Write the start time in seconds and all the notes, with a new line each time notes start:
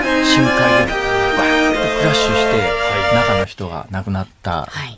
0.00 C4 D#4 C5 G#5
0.43 F4 D5
0.87 A#3 G4 D#5 G5
1.30 D#4
1.74 A3 C5 F5
2.59 A#3 A#4 D5